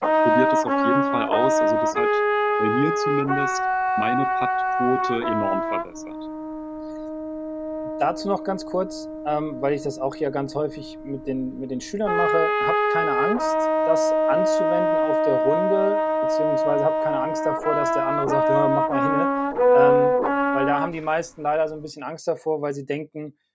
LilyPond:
\new Staff \with { instrumentName = "trombone" } { \time 4/4 \tempo 4 = 92 dis'4 cis'4 dis'4 gis'4~ | gis'4 fis'2. | e'4 dis'2.~ | dis'1~ |
dis'2~ dis'8 gis'4.~ | gis'8 dis'2.~ dis'8~ | dis'2. e'4 | dis'4 cis'4 b4 cis'4 | }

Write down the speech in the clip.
probiert es auf jeden Fall aus. Also das hat bei mir zumindest meine Puttquote enorm verbessert. Dazu noch ganz kurz, ähm, weil ich das auch ja ganz häufig mit den, mit den Schülern mache. Habt keine Angst, das anzuwenden auf der Runde, beziehungsweise habt keine Angst davor, dass der andere sagt, ja, mach mal hinne. Ähm, weil da haben die meisten leider so ein bisschen Angst davor, weil sie denken,